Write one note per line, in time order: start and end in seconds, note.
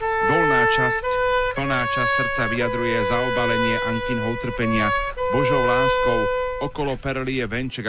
0.00 1.03 A4
1.03 1.54 B4
1.55 2.57 C#5
2.59 4.60 B4
4.60 5.11 C#5
5.17 6.70 B4